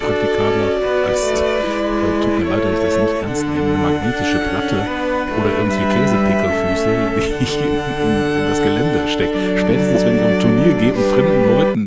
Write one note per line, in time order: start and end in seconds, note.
0.00 0.40 D4
0.00 1.61 F#4
0.00 0.78 A4
0.00 2.43 D5
0.41 0.81 C#4
0.82 1.20 B3
0.82 2.42 B4
1.20 1.61 A3
1.61 2.41 G#3
1.61 3.24 E4
2.41 3.22 A3
2.41 4.85 A4
2.41 3.25 C#5
3.25 4.02 D3
3.25 6.47 D4
3.25 5.68 F#5
4.02 4.42 D4
4.44 4.84 C#4
4.85 5.28 B3
4.85 6.47 B4
5.29 5.66 A3
5.66 6.47 G3
5.66 7.29 E5
6.47 7.30 A3
6.47 7.28 C#4
6.47 10.94 A4
7.28 9.33 D3
7.28 11.74 D4
7.28 9.32 F#5
9.33 10.94 F#3
9.33 10.95 D5
10.94 11.75 G3
10.94 11.75 G4
10.94 11.75 B4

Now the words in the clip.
praktikabler als, äh, tut mir leid, dass ich das nicht ernst nehme, eine magnetische Platte oder irgendwie Käsepickerfüße, die ich in, in, in das Gelände stecke. Spätestens, wenn ich auf ein Turnier gehe und fremden Leuten